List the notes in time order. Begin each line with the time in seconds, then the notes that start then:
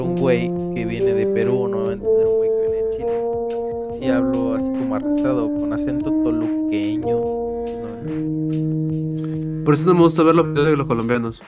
0.02 F3
0.97 G3
2.02 A3
3.00 A#3
4.00 C4
5.01 D4
6.00 D#4
7.02 A#3
8.00 D#3